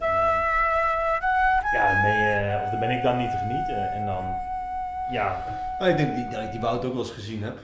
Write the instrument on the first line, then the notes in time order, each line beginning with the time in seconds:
flute
0.00 E5
1.20 F#5
1.62 G#5
2.42 F#5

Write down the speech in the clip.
En dan... Ja, dan ben je... Of dan ben ik dan niet te genieten. En dan... Ja, Oh, ik denk die, dat ik die Wout ook wel eens gezien heb.